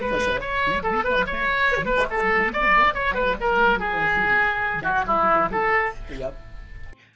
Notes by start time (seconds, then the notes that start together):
0.00 B4
0.40 C#5
0.83 A4
1.04 B4
1.26 C#5
1.85 B4
2.10 A4
2.52 D5
2.93 C#5
3.14 B4
3.40 A#4
3.79 G#4
4.83 F#4
5.06 E4
5.51 A4